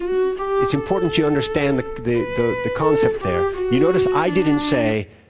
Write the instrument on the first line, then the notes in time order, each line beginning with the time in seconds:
viola
0.00 F#4
0.38 G4
0.72 A4
2.14 B4
2.79 A4
3.20 G4
3.53 F#4
4.24 D4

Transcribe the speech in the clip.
It's important you understand the, the, the, the concept there. You notice I didn't say,